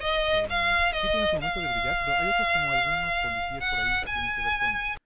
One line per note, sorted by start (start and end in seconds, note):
0.00 0.45 D#5
0.49 0.92 F5
0.92 1.37 D#5
1.41 3.60 F5
3.60 4.04 F#5
4.06 4.96 G#5